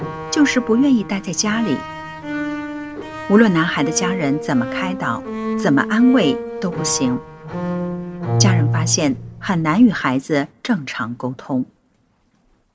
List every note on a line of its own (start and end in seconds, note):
0.00 1.50 D#3
1.50 2.22 D#4
2.22 2.97 D4
3.01 3.76 D#4
3.76 4.50 A#3
4.50 5.25 C4
5.25 5.98 A3
5.98 6.73 A#3
6.75 7.50 D#3
7.51 8.24 F3
8.24 8.99 A#2